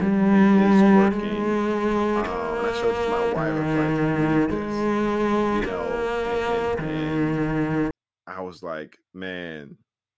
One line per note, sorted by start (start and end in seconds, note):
0.00 1.11 G3
1.11 2.24 G#3
2.25 3.36 A#3
3.36 4.49 D#3
4.49 5.62 G#3
5.64 6.77 A#3
6.78 7.91 D#3